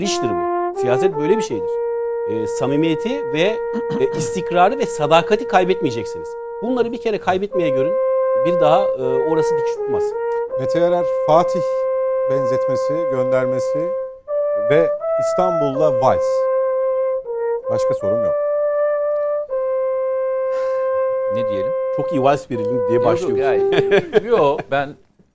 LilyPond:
\new Staff \with { instrumentName = "horn" } { \time 4/4 \tempo 4 = 80 f'4 g'8 a'8 ais'2~ | ais'1~ | ais'2 c''2 | ais'4 gis'8 ais'8 c''2~ |
c''2. d''4 | e''4 c''2 ais'8 c''8 | d''2 c''2~ | c''2 b'4 g'4 | }